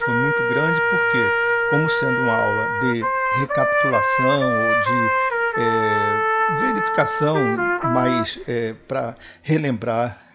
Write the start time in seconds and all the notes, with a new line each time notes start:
0.00 A#4
3.01 C5
3.49 D5
3.92 C5
4.40 D5
4.85 C5
5.30 A#4
5.53 A4
7.34 G4
7.57 F4
7.82 E4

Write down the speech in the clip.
foi muito grande, porque, como sendo uma aula de recapitulação ou de é, verificação mais é, para relembrar